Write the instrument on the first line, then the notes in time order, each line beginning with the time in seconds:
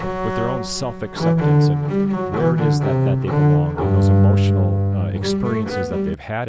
double bass
0.00 F#3
1.19 E3
1.40 D3
1.88 G3
2.11 F#3
2.39 E3
2.59 D3
2.82 C3
3.30 D3
3.80 G2
5.21 G3
5.43 A3
5.69 B3
5.91 G3